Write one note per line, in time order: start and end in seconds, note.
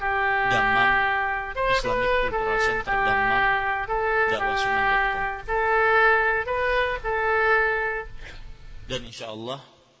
0.00 1.55 G4
1.55 1.81 C5
1.83 2.31 B4
2.31 2.83 A4
2.86 3.87 G4
3.87 4.38 A4
4.38 5.42 G4
5.47 6.46 A4
6.46 6.98 B4
7.03 8.07 A4